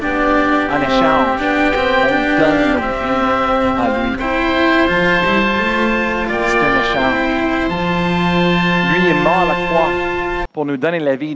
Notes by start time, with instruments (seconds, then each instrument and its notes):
0.00 double bass B3, cello D4, oboe G4 D5
0.69 cello C4, double bass C4, oboe E5
1.38 double bass B3, cello D4, oboe G5
1.75 cello C4
2.09 cello D4
2.43 oboe F5
2.78 cello C4, double bass C4, oboe E5
3.82 oboe F5
4.19 cello E4, oboe C5 G5
4.87 double bass F3, cello F4, oboe A5
5.25 double bass G3, cello E4
5.41 cello F4
5.58 double bass A3
6.28 double bass A#3, oboe D5 G5
6.97 double bass C4, oboe C5
7.03 cello E4
7.68 double bass F3, cello F4, oboe A5
9.79 double bass F4